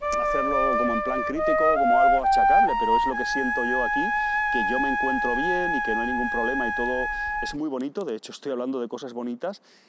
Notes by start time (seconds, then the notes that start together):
0.00 D5
1.34 D#5
1.75 F5
2.22 G5
2.67 A#5
3.10 G#5